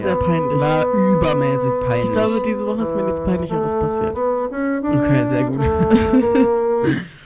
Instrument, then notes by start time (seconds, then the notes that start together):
bassoon
0.00 B3
2.77 E3
3.48 A3
4.13 B3
4.50 C#4
4.81 D4
5.56 A3
6.20 A#3